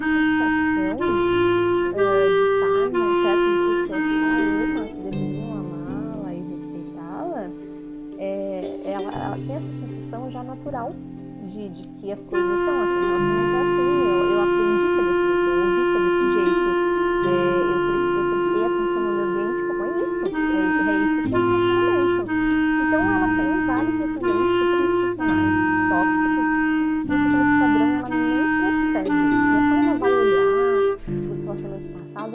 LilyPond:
\new Staff \with { instrumentName = "clarinet" } { \time 4/4 \tempo 4 = 62 dis'4 f'4 g'4 f'4 | dis'4 d'2.~ | d'1~ | d'8. f'2.~ f'16~ |
f'1~ | f'4 dis'4 f'4 dis'4~ | dis'4 f'4 dis'2 | d'4 dis'4 d'4 g'4 | }